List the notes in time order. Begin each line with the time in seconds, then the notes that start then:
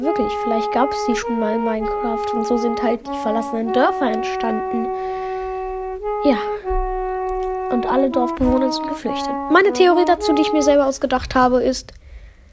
0.00 G#4
1.20 A#4
1.76 G#4
3.00 C#4
3.61 F#4
5.99 G#4
6.59 F#4
8.08 E4
8.39 D#4
8.99 C#4
9.62 B3
9.88 D#4
10.17 G#4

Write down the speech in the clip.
wirklich. Vielleicht gab es die schon mal in Minecraft und so sind halt die verlassenen Dörfer entstanden. Ja. Und alle Dorfbewohner sind geflüchtet. Meine Theorie dazu, die ich mir selber ausgedacht habe, ist,